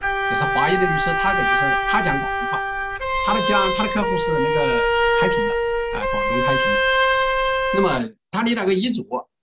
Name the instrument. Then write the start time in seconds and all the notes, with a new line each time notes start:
oboe
0.01 G4
3.00 C5
4.00 A#4
6.00 C5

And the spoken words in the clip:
也是华裔的律师，他给就是他讲广东话，他的家他的客户是那个开平的啊，广东开平的。那么他立了个遗嘱。